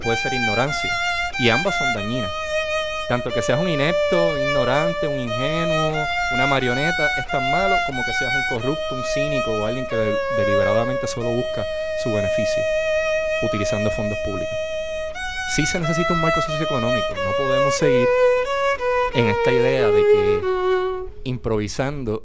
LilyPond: \new Staff \with { instrumentName = "violin" } { \time 4/4 \tempo 4 = 91 g''4 f''4 g''8 f''8 dis''4~ | dis''4 d''2. | dis''4 f''4 fis''4 f''4 | fis''4 dis''2 cis''4~ |
cis''4 dis''2.~ | dis''2. fis''4 | e''4 dis''4 cis''4 b'4 | cis''8 b'8 ais'4 gis'4 fis'4 | }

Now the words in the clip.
puede ser ignorancia. Y ambas son dañinas. Tanto que seas un inepto, ignorante, un ingenuo, una marioneta, es tan malo como que seas un corrupto, un cínico o alguien que deliberadamente solo busca su beneficio utilizando fondos públicos. Sí se necesita un marco socioeconómico. No podemos seguir en esta idea de que improvisando